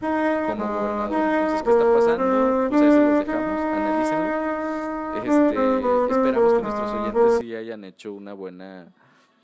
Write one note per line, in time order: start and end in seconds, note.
0.01 0.56 D#4
0.58 1.09 G#3
1.09 1.63 D#4
1.65 2.16 A#3
2.16 2.70 C4
2.70 3.24 D4
3.26 5.26 D#4
5.26 5.53 D4
5.54 5.81 C4
5.81 6.08 B3
6.08 6.34 C4
6.34 6.61 A#3
6.61 7.13 G#3
7.13 7.40 A#3